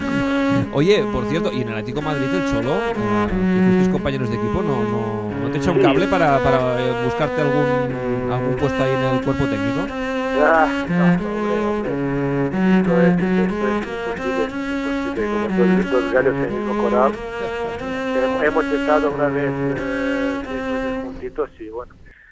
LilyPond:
\new Staff \with { instrumentName = "cello" } { \time 4/4 \tempo 4 = 91 cis'4 gis2 cis'4 | ais8 gis8 fis4 gis2 | cis4 cis'8 b8 ais4 b4 | b,4 c'4 cis'4 c'4 |
cis'8 f8 gis4 cis4 fis8 f8 | fis8 gis8 ais8 c'8 cis'4 gis8 fis8 | cis'8 cis8 gis4 ais4 c'4 | cis'4 cis4 cis'4 c'4 | }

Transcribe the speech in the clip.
Oye, por cierto, y en el Atlético de Madrid, el Cholo, eh, que fuisteis compañeros de equipo, ¿no, no, no te echa un Sí. cable para, para eh, buscarte algún, algún puesto ahí en el cuerpo técnico? Ah, no, pues, hombre, hombre, que es- es- esto es imposible, imposible, como dos, dos gallos en el mismo coral. Hem- hemos estado una vez eh, seis meses juntitos y bueno,